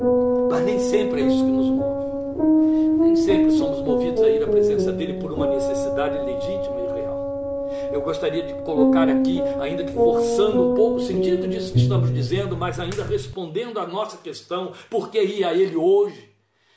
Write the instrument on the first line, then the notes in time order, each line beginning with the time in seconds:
tuba
0.00 B3
1.20 C4
1.77 C#4
2.38 D#4
2.97 E4
3.28 D#4
3.58 C#4
3.87 B3
4.15 A3
4.46 G#3
4.75 F#3
5.36 C#4
8.76 C4
9.35 C#4
9.96 A#3
10.52 B3
11.12 F#3
11.74 B2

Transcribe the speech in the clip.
Mas nem sempre é isso que nos move. Nem sempre somos movidos a ir à presença dele por uma necessidade legítima e real. Eu gostaria de colocar aqui, ainda que forçando um pouco o sentido disso que estamos dizendo, mas ainda respondendo à nossa questão, por que ir a ele hoje?